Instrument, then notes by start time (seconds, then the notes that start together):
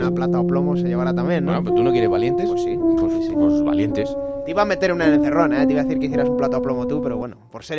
tuba
0.00 F3
1.68 F4
2.79 E4
3.32 D4
3.89 C#4
5.03 D4
5.55 C4
6.12 B3